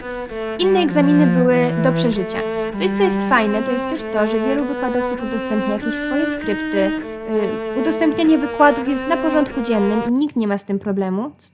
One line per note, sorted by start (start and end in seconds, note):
0.00 0.29 B3
0.29 0.60 A3
0.61 0.88 G3
0.88 1.50 F3
1.51 2.12 E3
2.14 2.72 A3
2.72 3.34 G3
3.35 3.97 C4
3.97 4.58 A3
4.58 5.18 B3
5.18 5.79 C4
5.80 6.40 D4
6.40 7.01 D#4
7.01 8.24 A3
8.27 8.85 A#3
8.85 9.46 C4
9.50 10.09 A#3